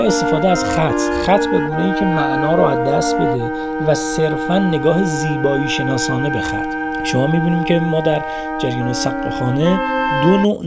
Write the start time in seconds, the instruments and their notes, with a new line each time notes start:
0.00 bassoon A#3, clarinet D4, oboe A#4, flute F5
0.45 bassoon C4, clarinet D#4
0.85 bassoon D4, clarinet F4, flute G#5
1.27 bassoon A#3, clarinet D4
1.69 bassoon D#4, clarinet D#4, flute G5
2.53 bassoon A#3, flute F5
2.95 clarinet D4
3.37 bassoon D#3, clarinet D#4, flute G5
7.93 bassoon D#4
8.78 bassoon C#4
9.59 bassoon C4, oboe C5, flute A5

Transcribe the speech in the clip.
استفاده از خط. خط به گونه ای که معنا رو از دست بده و صرفا نگاه زیبایی شناسانه به خط. شما می‌بینیم که ما در جریان سقاخانه دو نوع